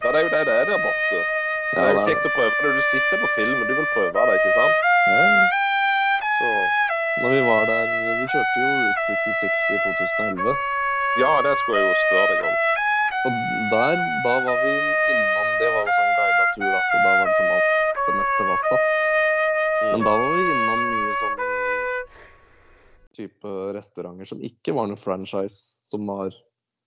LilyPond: \new Staff \with { instrumentName = "trumpet" } { \time 4/4 \tempo 4 = 87 dis''2. d''4~ | d''2 dis''4 f''4 | g''4 gis''4 e''2 | fis''4 e''2 cis''4~ |
cis''4 dis''4 e''8 gis''8 fis''4~ | fis''4 dis''2 f''4 | fis''8 f''8 dis''4 cis''4 dis''4~ | dis''4 cis''2 b'4 | }